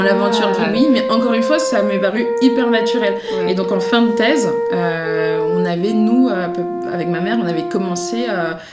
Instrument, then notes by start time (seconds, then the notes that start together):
horn
0.00 A#4
0.72 C5
2.14 A#4
3.23 A4
3.55 A#4
5.02 A4
5.71 F4